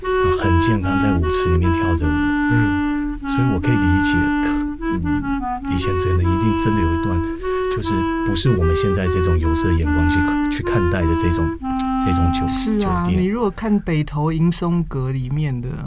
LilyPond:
\new Staff \with { instrumentName = "clarinet" } { \time 4/4 \tempo 4 = 150 fis'4 e'4 cis'4 fis'4 | e'4 d'2. | cis'4 d'2. | e'8 d'8 cis'8 b8 cis'8 fis'4 e'8~ |
e'2~ e'8 fis'4 e'8~ | e'4 fis'8 g'4 fis'4 e'8~ | e'8 d'2 f'4 e'8~ | e'4 c'2. | }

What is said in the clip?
然后很健康，在舞池里面跳着舞，嗯，所以我可以理解，可嗯，以前真的一定真的有一段，就是不是我们现在这种有色眼光去去看待的这种这种酒是啊，你如果看北投迎松阁里面的，